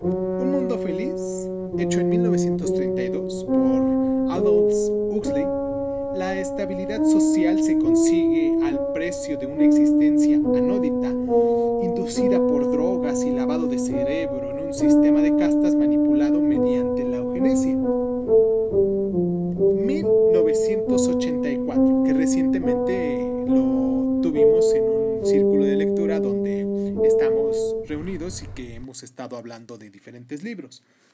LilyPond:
\new Staff \with { instrumentName = "tuba" } { \time 4/4 \tempo 4 = 69 fis2 f4 fis4 | c'4 gis4 cis'2 | dis'4 e'4 cis'4 d'4 | b4 ais4 b2 |
cis'4 d'2 b4 | c'8 b8 a8 g8 f8 g8 a4 | b4 c'4 b4 c'4 | a4 g2 a4 | }